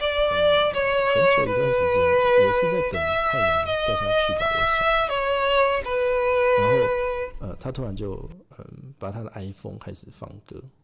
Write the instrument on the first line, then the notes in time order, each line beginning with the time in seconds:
violin
0.00 D5
0.74 C#5
1.46 B4
2.93 E5
3.65 D#5
4.38 E5
5.09 C#5
5.84 B4